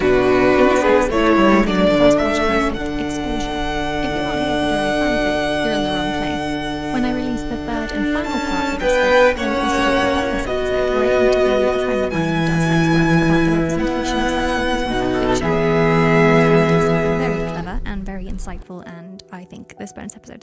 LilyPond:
<<
  \new Staff \with { instrumentName = "violin" } { \time 4/4 \tempo 4 = 109 b'2 cis''4 d''4 | e''4 fis''2.~ | fis''1~ | fis''2. a''4 |
g''4 fis''2 dis''4~ | dis''2 gis''2~ | gis''4 fis''2. | e''1 | }
  \new Staff \with { instrumentName = "violin" } { \time 4/4 fis'4. gis'8 a'2~ | a'1~ | a'1~ | a'1 |
b'4 cis''2 b'4~ | b'1~ | b'2.~ b'8 a'8 | gis'1 | }
  \new Staff \with { instrumentName = "viola" } { \time 4/4 d'2 e'4 d'4~ | d'8 cis'8 d'2.~ | d'1~ | d'1~ |
d'4 cis'2 fis'4~ | fis'2 e'2~ | e'2. dis'4 | b1 | }
  \new Staff \with { instrumentName = "cello" } { \time 4/4 b,4 b4 a8 g8 fis8 d8 | a4 d2.~ | d1~ | d2 d'4 cis'4 |
b4 ais2 b4~ | b2 e2~ | e4 b2 b,4 | e1 | }
>>